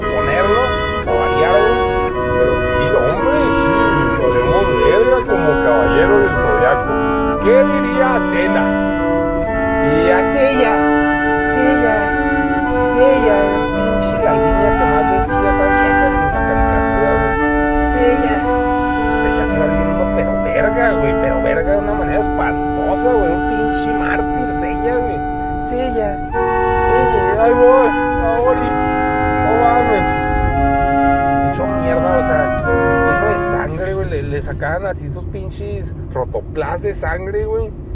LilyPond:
<<
  \new Staff \with { instrumentName = "flute" } { \time 4/4 \tempo 4 = 57 dis''4 fis''4 dis''4 cis''4 | b'4 cis''4 d''2 | e''2 fis''2~ | fis''4 e''4 fis''8 g''4.~ |
g''8 fis''2 e''4.~ | e''8 fis''2.~ fis''8~ | fis''4 a''4 gis''4 fis''4~ | fis''4 f''4 dis''4 cis''4 | }
  \new Staff \with { instrumentName = "oboe" } { \time 4/4 b'4 cis''4 b'4 ais'4 | b'4 fis'2 b'4~ | b'4 a'2. | b'4. a'4 g'4 a'8~ |
a'4. b'2 a'8~ | a'1~ | a'4 fis'4 b'4 gis'4~ | gis'2~ gis'8 fis'8 f'4 | }
  \new Staff \with { instrumentName = "clarinet" } { \time 4/4 gis'4 fis'2 e'4 | fis'4 cis'4 b8 cis'8 d'4~ | d'4 cis'4 d'2~ | d'4. cis'4 d'4 a8~ |
a8 d'2. cis'8~ | cis'8 d'2.~ d'8~ | d'4 fis'4 d'4 dis'4~ | dis'4 cis'4 c'4 cis'8 f'8 | }
  \new Staff \with { instrumentName = "bassoon" } { \time 4/4 gis4 ais4 b4 cis'4 | b4 ais4 b8 a8 g8 fis8 | g8 e8 a4 d4 d'8 cis'8 | b8 a8 g8 a4 b4 cis'8~ |
cis'8 d'8 cis'8 b8 a8 g4 a8~ | a8 d2.~ d8~ | d4 ais4 b4 c'4~ | c'4 cis'4 gis4 ais8 gis8 | }
>>